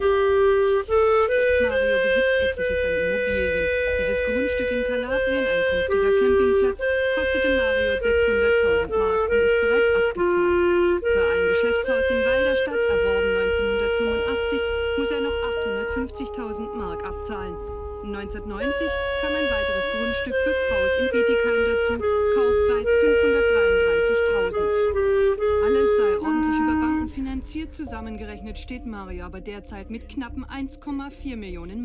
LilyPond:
\new Staff \with { instrumentName = "clarinet" } { \time 4/4 \tempo 4 = 71 g'4 a'8 b'8 c''4 b'4~ | b'2 c''4 g'4 | c''4. ais'4 a'8 ais'4 | f'4 ais'4 c''4 ais'4~ |
ais'2. gis'4~ | gis'2 cis''2 | c''4 ais'4 gis'4 ais'4~ | ais'4 gis'8 g'8 gis'4 dis'4 | }